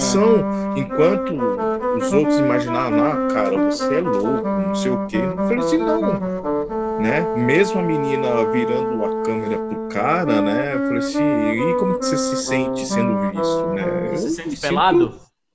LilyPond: \new Staff \with { instrumentName = "bassoon" } { \time 4/4 \tempo 4 = 135 g2 c'4 b8 a8 | b8 c'16 g16 d'4 e'8 d'8 c'4 | d'8 c'8 b8 a8 g4. fis8 | g8 e8 a8 g8 fis8 d8 a4~ |
a1~ | a2. d'4 | cis'4 d'4 b4 c'4 | c4 g4 e4 f4 | }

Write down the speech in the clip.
são, enquanto os outros imaginavam, ah, cara, você é louco, não sei o quê. Eu falei assim, não, né? Mesmo a menina virando a câmera pro cara, né? Eu falei assim, e como você se sente sendo visto, né? Eu Você se sente sinto- pelado?